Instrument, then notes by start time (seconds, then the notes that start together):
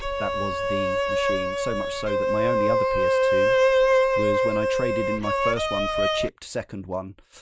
violin
0.00 C#5
2.06 C5
5.23 C#5
5.56 D#5